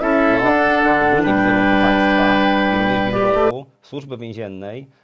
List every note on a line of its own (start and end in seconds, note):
0.00 0.41 C#4
0.00 0.40 E4
0.00 1.21 A4
0.00 0.40 E5
0.43 0.83 D4
0.43 3.11 D4
0.43 1.23 F#5
0.84 1.24 D3
1.22 3.33 G3
1.22 3.51 B4
1.22 3.11 G5
3.11 3.51 G4
3.11 3.51 D5
3.33 3.51 A3